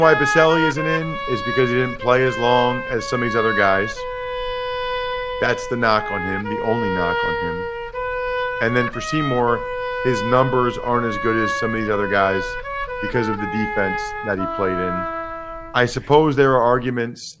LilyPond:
\new Staff \with { instrumentName = "oboe" } { \time 4/4 \tempo 4 = 121 gis'4 ais'8 c''8 cis''2 | c''2 cis''2 | b'1 | gis'4 ais'2. |
b'4. cis''8 dis''4 b'4~ | b'2 cis''2 | b'4. cis''8 b'8 a'8 gis'4~ | gis'4 e'2. | }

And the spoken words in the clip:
why Baselli isn't in is because he didn't play as long as some of these other guys. That's the knock on him, the only knock on him. And then for Seymour, his numbers aren't as good as some of these other guys because of the defense that he played in. I suppose there are arguments